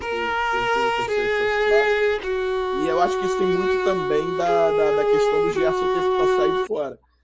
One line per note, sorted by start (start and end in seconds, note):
0.01 1.08 A#4
1.08 2.19 G#4
2.23 4.45 F#4
4.46 5.55 G#4
5.55 6.66 F#4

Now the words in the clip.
Que, que eu entendo que é chance clara. E eu acho que isso tem muito também da, da, da questão do Gerson ter tá saído fora